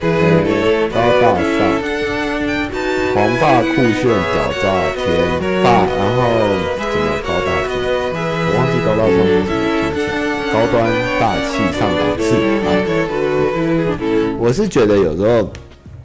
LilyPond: <<
  \new Staff \with { instrumentName = "violin" } { \time 4/4 \tempo 4 = 133 b'4 cis''4 d''4 e''4 | fis''4. g''8 a''4 gis''4 | fis''4 e''4 fis''8 e''8 dis''4 | cis''4 dis''2 e''4 |
fis''8 e''8 dis''4 e''2 | a'4 e''4 fis''2 | g''4 fis''8 e''8 d''4 cis''4 | d''8 cis''8 b'2 a'4 | }
  \new Staff \with { instrumentName = "violin" } { \time 4/4 gis'4 a'4 b'4 a'4~ | a'2 b'2~ | b'4 cis''2 b'4 | ais'4 b'2. |
cis''4 b'2. | a'1 | b'8 cis''8 d''8 cis''8 fis'8 gis'8 a'4~ | a'2~ a'8 gis'8 e'4 | }
  \new Staff \with { instrumentName = "viola" } { \time 4/4 e'2 fis'4 e'4 | d'2 fis'4. e'8~ | e'8 dis'8 gis'4 fis'2~ | fis'2. gis'4 |
fis'2 gis'2 | cis'8 d'8 e'4 d'2~ | d'4 cis'4 d'4 e'4 | d'8 e'8 fis'4 e'8. d'16 cis'4 | }
  \new Staff \with { instrumentName = "cello" } { \time 4/4 e4 a4 b4 cis'4 | d'2 dis'4 e'4 | b2 ais4 b4 | fis4 b4 ais4 gis4 |
ais4 b4 e2 | fis4 cis'4 d'4 cis'4 | b4 ais4 b4 a8 g8 | fis8 e8 d4 e4 a,4 | }
>>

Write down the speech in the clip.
哎，高大上，狂霸酷炫屌炸天霸，然后怎么高大上？我忘记高大上是怎么拼起来的，高端大气上档次啊！我是觉得有时候。